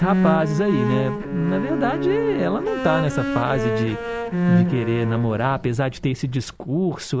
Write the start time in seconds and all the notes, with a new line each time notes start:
0.00 F#3
0.39 G#3
1.23 C#3
2.66 C4
3.08 C#4
3.46 A3
3.90 A#3
4.31 F3
4.68 A#2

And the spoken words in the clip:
rapazes aí, né? Na verdade, ela não tá nessa fase de, de querer namorar, apesar de ter esse discurso.